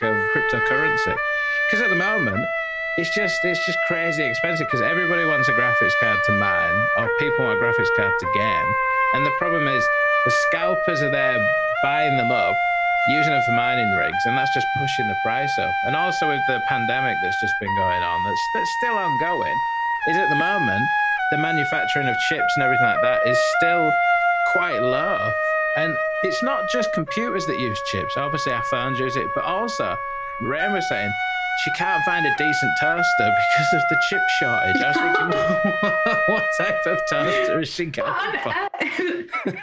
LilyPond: \new Staff \with { instrumentName = "trumpet" } { \time 4/4 \tempo 4 = 51 a'4 d''4 e''2 | d''2 ais'4 c''4 | d''4 dis''4 f''2 | g''2. ais''4~ |
ais''4 gis''4 fis''4 f''8 dis''8 | f''4 dis''2 cis''4~ | cis''2 fis''4 gis''8 fis''8 | f''4 fis''4 dis''2 | }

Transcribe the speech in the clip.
of cryptocurrency. Because at the moment, it's just it's just crazy expensive because everybody wants a graphics card to mine or people want a graphics card to game. And the problem is the scalpers are there buying them up, using them for mining rigs, and that's just pushing the price up. And also with the pandemic that's just been going on, that's that's still ongoing, is at the moment the manufacturing of chips and everything like that is still quite low. And it's not just computers that use chips. Obviously, our phones use it, but also Rain was saying she can't find a decent toaster because of the chip shortage. I was thinking, what type of toaster is she going What for? on